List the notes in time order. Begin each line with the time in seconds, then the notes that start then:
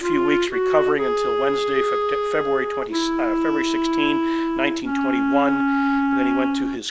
0.00 F4
0.48 F#4
0.95 G#4
2.89 E4
4.83 C#4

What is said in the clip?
few weeks recovering until Wednesday, February, 20, uh, February 16, 1921. And then he went to his